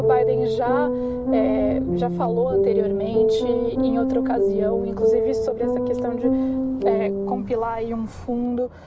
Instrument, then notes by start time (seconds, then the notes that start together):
tuba
0.00 A3
0.66 B3
1.25 C4
1.86 F3
2.50 G3
3.12 A3
3.39 B3
3.75 C4
4.36 G3
4.98 A3
5.60 B3
6.22 C4
6.80 G3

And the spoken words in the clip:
o Biden já, é, já falou anteriormente, em outra ocasião, inclusive sobre essa questão de é, compilar aí um fundo,